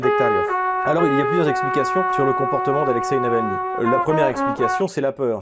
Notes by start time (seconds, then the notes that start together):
0.02 G#4
0.48 F#4
0.98 G#4
1.46 F#4
3.84 F4
4.09 D#4
4.34 C#4
4.59 F#4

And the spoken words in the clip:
Dektaryov. Alors, il y a plusieurs explications sur le comportement d'Alexei Navalny. Euh, la première explication, c'est la peur.